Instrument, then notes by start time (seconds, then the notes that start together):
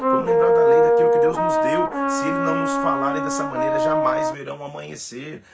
trombone
0.00 C4
0.24 A#3
1.36 D#4
1.91 C#4
3.54 D#4